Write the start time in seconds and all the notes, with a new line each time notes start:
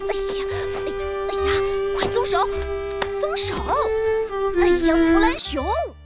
0.00 G4
3.74 A4
4.28 G4
4.54 F4
4.81 E4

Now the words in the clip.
哎呀，哎哎呀，快松手，松手！哎呀，弗兰熊，